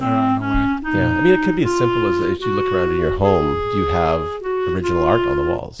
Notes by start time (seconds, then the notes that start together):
0.00 C4
0.39 C#4
0.81 D#4
1.61 F4
2.38 F#4
3.21 G#4
4.40 F#4
4.80 F4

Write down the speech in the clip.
era in a way. Yeah, I mean, it could be as simple as if you look around in your home, do you have original art on the walls?